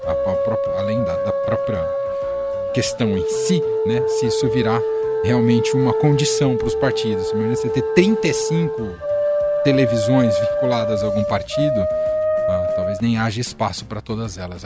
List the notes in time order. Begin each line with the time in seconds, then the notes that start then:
0.00 C#5
3.00 A4
9.00 D5
11.50 D#5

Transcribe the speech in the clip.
A, a, além da, da própria questão em si, né? Se isso virá realmente uma condição para os partidos. Imagina você ter 35 televisões vinculadas a algum partido, ah, talvez nem haja espaço para todas elas.